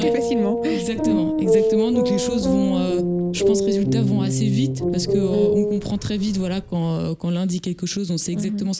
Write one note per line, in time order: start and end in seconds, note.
0.00 0.96 A#3
0.97 1.44 D#4
1.44 1.92 A3
1.94 2.42 B3
2.42 2.88 C4
2.88 3.36 F3
3.39 3.83 G3
3.83 4.79 C3
4.80 5.04 F3
5.06 5.29 G3
5.29 5.77 G#3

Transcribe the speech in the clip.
plus facilement. Exactement, exactement. Donc les choses vont, euh, je pense, résultats vont assez vite parce que euh, Mm. on comprend très vite, voilà, quand quand l'un dit quelque chose, on sait exactement ce